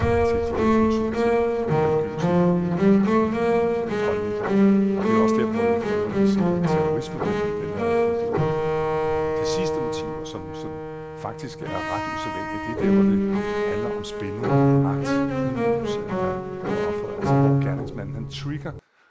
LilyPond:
\new Staff \with { instrumentName = "double bass" } { \time 4/4 \tempo 4 = 108 ais4 a4 ais4 dis4 | f4 g8 a8 ais4 gis4 | g4 a4 ais8 gis8 g8 f8 | dis4 gis4 ais4 dis4~ |
dis1~ | dis4 dis'2 g4 | gis2 cis4 cis'8 c'8 | ais8 gis8 fis4 gis4 cis4 | }